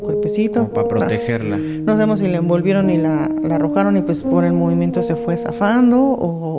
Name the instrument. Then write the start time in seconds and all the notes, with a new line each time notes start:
tuba
0.00 G#3
0.72 A#3
1.40 D#3
2.83 D#4
3.49 D4
4.23 C4
4.92 A#3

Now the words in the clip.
cuerpecito. Como para protegerla. No sabemos si la envolvieron y la, arrojaron y pues por el movimiento se fue zafando o,